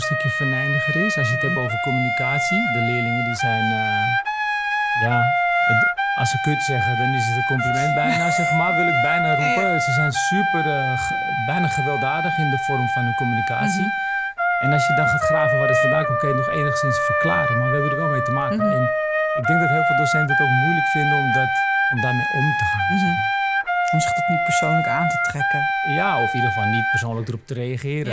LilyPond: \new Staff \with { instrumentName = "trumpet" } { \time 4/4 \tempo 4 = 71 dis''2 f''2 | g''4 gis''4 f''4 g''4~ | g''4 f''2. | g''1~ |
g''4 f''4 dis''4 d''4~ | d''2 dis''4 f''4 | g''2 gis''4 g''4 | f''2 g''2 | }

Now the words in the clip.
stukje venijniger is. Als je het Mhm. hebt over communicatie, de leerlingen die zijn, eh, ja, het- als ze kut zeggen, dan is het een compliment bijna, zeg maar, wil ik bijna roepen. Ja. Ze zijn super, eh, bijna gewelddadig in de vorm van hun communicatie. Mhm. En als je dan gaat graven waar het vandaan komt, kan je het nog enigszins verklaren. Maar we hebben er wel mee te maken. Mhm. En ik denk dat heel veel docenten het ook moeilijk vinden om, dat, om daarmee om te gaan. Mhm. zeg maar. Om zich dat niet persoonlijk aan te trekken. Ja, of in ieder geval niet persoonlijk erop te reageren.